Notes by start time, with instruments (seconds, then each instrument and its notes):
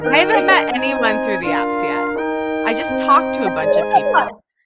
0.00 tuba D#4, trombone A#4, horn D#5, trumpet G5
0.35 tuba D4
0.70 tuba C4, trombone D#4, horn C5, trumpet G#5
1.42 tuba D4, trombone F4, horn A#4, trumpet F5
2.14 tuba D#4, trombone D#4, trumpet G5
2.85 tuba C4, horn C5
3.57 tuba G#3, trumpet G#5